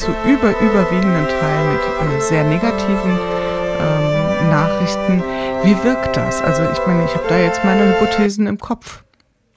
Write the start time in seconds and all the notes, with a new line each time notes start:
0.00 A3 A4 C5 E5
0.51 B3
1.02 C4 G4
1.54 B3
2.07 A3 A4
2.59 G3
3.09 F3 D5
4.11 G3 G4 B4
5.16 C3 C5 E5
6.21 C4
6.73 B3
7.23 A3 A4 F5